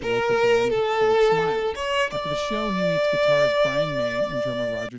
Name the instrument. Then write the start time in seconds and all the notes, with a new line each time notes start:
violin
0.02 A#4
0.69 A4
1.75 C#5
2.10 D5